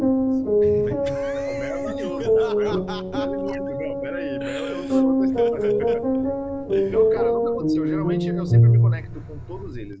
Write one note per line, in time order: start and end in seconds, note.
0.00 0.44 C4
0.45 0.89 G#3
0.90 2.23 C#4
2.24 2.46 A3
2.46 2.68 G#3
2.71 3.13 F#3
3.13 4.89 C#4
4.89 5.34 C4
5.35 5.57 A#3
5.57 5.79 G#3
5.80 6.02 A#3
6.02 6.23 C4
6.23 6.68 C#4
6.68 6.90 G3
6.93 7.15 A3
7.16 7.59 A#3
7.59 8.03 D#3
8.03 8.47 F3
8.49 8.93 A#2